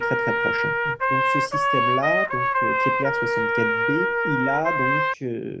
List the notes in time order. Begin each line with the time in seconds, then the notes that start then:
0.00 A#4
1.00 C5
1.51 C#5
2.01 D#5
2.29 C#5
2.54 C5
3.04 A#4
4.64 C5